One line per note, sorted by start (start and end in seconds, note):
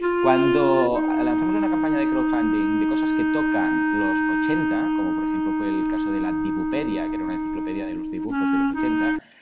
0.00 0.90 F4
0.90 8.29 D#4
8.29 8.73 C#4
8.73 9.18 D#4